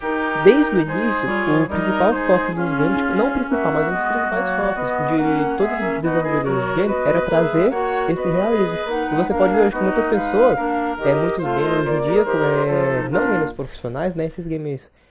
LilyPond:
<<
  \new Staff \with { instrumentName = "flute" } { \time 4/4 \tempo 4 = 142 ais'2 c''4 cis''4 | dis''4 c''4 gis'2~ | gis'16 e''4 dis''4 cis''4 dis''8.~ | dis''16 fis''4 e''4 dis''4 cis''8.~ |
cis''16 dis''4 e''4 fis''4 dis''8.~ | dis''4 fis''4 f''4 dis''4 | f''2 dis''4 f''8 dis''8 | d''4 c''2 ais'4 | }
  \new Staff \with { instrumentName = "oboe" } { \time 4/4 g'2 gis'2 | ais'4 gis'4 f'2~ | f'16 fis'2.~ fis'8.~ | fis'4~ fis'16 gis'4 fis'8 gis'8 ais'8.~ |
ais'16 b'2 cis''4 b'8.~ | b'2 ais'8 gis'8 fis'4 | b'4 ais'2 c''4~ | c''8 ais'4. a'4 f'4 | }
  \new Staff \with { instrumentName = "clarinet" } { \time 4/4 dis'2. f'4 | dis'2 cis'2~ | cis'4~ cis'16 b4 ais4 b8.~ | b16 cis'4 b8 cis'8 dis'8 e'8 fis'8.~ |
fis'4~ fis'16 gis'4 fis'4.~ fis'16 | gis'4 dis'4 d'4 dis'4~ | dis'4 d'4 g'4 f'4~ | f'8 g'16 gis'16 g'4 f'8 dis'8 d'4 | }
  \new Staff \with { instrumentName = "bassoon" } { \time 4/4 dis2 gis4 g8 f8 | g4 gis4 cis'2~ | cis'16 ais4 gis4 fis4 b8.~ | b16 ais4 gis8 ais8 b4 fis8.~ |
fis16 b4 ais8 gis8 ais4 b8.~ | b4 ais8 gis8 ais4 b8 ais8 | gis4 ais4 dis4 a4 | ais4 dis4 f4 ais,4 | }
>>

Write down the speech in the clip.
desde o início, o principal foco dos games, tipo, não o principal, mas um dos principais focos de todos os desenvolvedores de game era trazer esse realismo. E você pode ver hoje que muitas pessoas, é, muitos gamers hoje em dia, é, não gamers profissionais, né? Esses gamers.